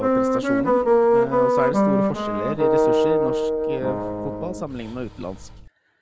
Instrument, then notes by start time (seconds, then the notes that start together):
bassoon
0.00 C4
0.42 C#4
0.64 B3
0.84 A#3
1.30 B3
1.72 G3
2.13 G#3
2.56 D#3
3.80 G#2